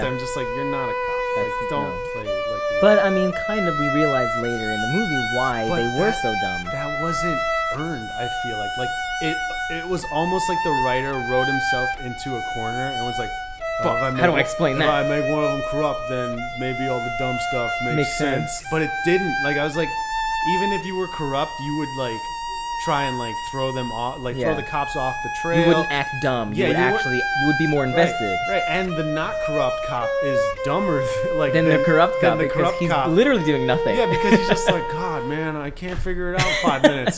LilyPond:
\new Staff \with { instrumentName = "violin" } { \time 4/4 \tempo 4 = 54 b'2 d''4 e''4 | fis''4 g''4 e''4 fis''4~ | fis''4 a''4 g''8. fis''4~ fis''16~ | fis''16 e''8 dis''2 f''4~ f''16~ |
f''8. g''4 a''4 ais''4~ ais''16~ | ais''2 gis''2 | g''4 f''4 dis''4 cis''8 c''8~ | c''2 ais'2 | }